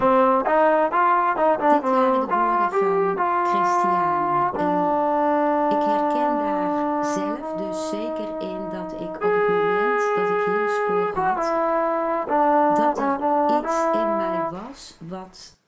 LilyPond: \new Staff \with { instrumentName = "trombone" } { \time 4/4 \tempo 4 = 132 c'4 dis'4 f'4 dis'8 d'8 | c'4 f'4 g'4 f'4~ | f'2 d'2~ | d'1~ |
d'16 dis'2.~ dis'8.~ | dis'16 gis'2.~ gis'8.~ | gis'8 fis'8 e'2 d'4~ | d'8 cis'8 d'4 e'2 | }